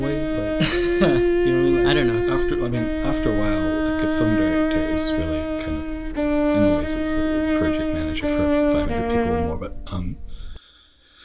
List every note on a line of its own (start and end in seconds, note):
0.00 0.68 D#4
0.71 2.72 F4
2.72 6.13 D#4
6.15 6.82 D4
6.82 8.18 D#4
8.21 8.88 D4
8.88 9.56 A#3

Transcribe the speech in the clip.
way? Like, you know what I mean? Like, I don't know. after I mean after a while, like a film director is really kind of in a ways it's a project manager for 500 people or more, but um,